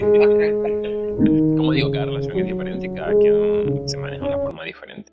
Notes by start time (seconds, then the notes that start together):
0.00 G#3
1.18 D#3
1.74 C#3
2.33 F#3
3.07 G#3
3.64 C#3
4.21 C#4